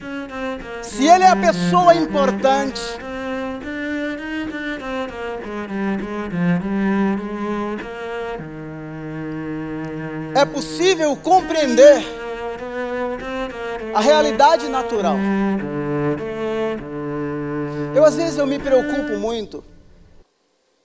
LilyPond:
\new Staff \with { instrumentName = "cello" } { \time 4/4 \tempo 4 = 100 cis'8 c'8 ais8 gis8 g8 f8 dis8 g8 | gis8 ais8 c'4 d'4 dis'8 d'8 | c'8 ais8 gis8 g8 gis8 f8 g4 | gis4 ais4 dis2~ |
dis2. dis'4 | ais4 b4 c'8 ais8 a4 | ais4 g4 d4 a4 | d2. d'4 | }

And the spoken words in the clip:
se Ele é a pessoa importante, é possível compreender a realidade natural. Eu às vezes eu me preocupo muito,